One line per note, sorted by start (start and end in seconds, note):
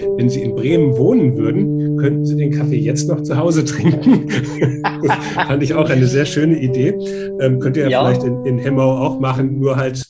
0.00 0.67 G3
0.68 1.32 A3
1.32 5.65 D3
5.66 5.99 E3
5.99 6.66 F#3
6.66 7.99 G3
8.04 8.68 B3
8.68 9.34 C4
9.34 10.01 C3